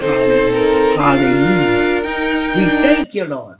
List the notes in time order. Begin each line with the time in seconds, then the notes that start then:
0.00 C4 D#4 A4 C5
0.54 A#4
1.00 D4 F4 A#4 F5
2.03 D#4 G5
2.55 D4